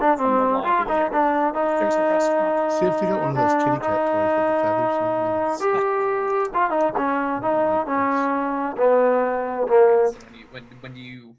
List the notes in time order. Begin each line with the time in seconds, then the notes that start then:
0.00 D4
0.17 C4
0.63 F4
0.88 D#4
1.12 D4
1.54 D#4
3.35 D4
3.80 D#4
5.60 G4
6.53 F4
6.70 D#4
6.97 C#4
7.41 D#4
7.86 C#4
8.77 B3
9.67 A#3